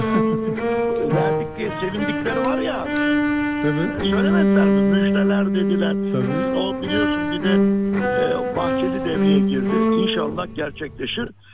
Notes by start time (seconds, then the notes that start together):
0.00 A3
0.58 A#3
1.11 D#3
1.67 D#4
1.97 D4
2.28 C4
2.84 D4
4.01 G3
6.27 C4
6.86 D4
7.40 G3
7.99 B3
8.57 C4
9.13 G3
9.69 A3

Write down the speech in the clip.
verdiğini verdik diye sevindikleri var ya abiciğim. Evet, Öyle söylemediler mi? Müjdeler dediler. tabii. Şimdi o biliyorsun bir de e, Bahçeli devreye girdi. İnşallah gerçekleşir.